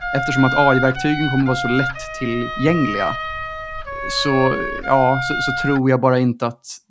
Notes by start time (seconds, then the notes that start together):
0.00 F5
0.95 F#5
1.45 F5
1.94 D#5
3.84 C#5
4.82 F5